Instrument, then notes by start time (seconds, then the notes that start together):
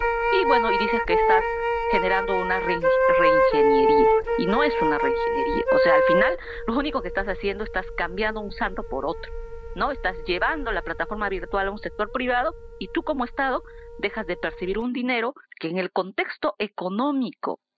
flute
0.00 A#4
1.08 A4
1.40 A#4
2.81 C5
3.50 A4
4.25 A#4
5.66 C5
6.36 A#4